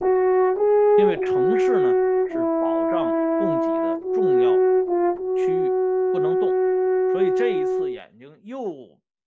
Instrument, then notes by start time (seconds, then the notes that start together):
horn
0.01 F#4
0.56 G#4
1.16 F#4
2.29 E4
4.01 F#4
4.86 F4
5.16 F#4